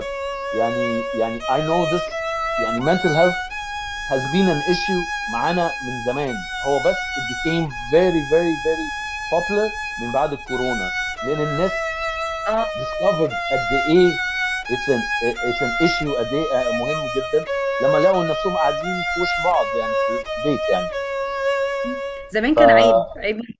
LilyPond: \new Staff \with { instrumentName = "violin" } { \time 4/4 \tempo 4 = 86 cis''2 dis''4 e''4 | fis''4 gis''2.~ | gis''4 fis''2 gis''4~ | gis''2. fis''4 |
e''2 dis''4 f''4 | fis''4 gis''4 f''4 dis''4~ | dis''4 cis''4 dis''4 f''4 | cis''4 dis''4 cis''2 | }